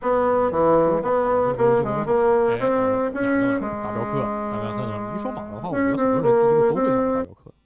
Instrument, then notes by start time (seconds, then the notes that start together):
bassoon
0.02 B3
0.51 E3
1.02 B3
1.58 A#3
1.83 G#3
2.06 A#3
2.59 C4
3.13 C#4
3.60 G#3
5.71 C#4
5.96 C4
6.22 A#3
6.74 C4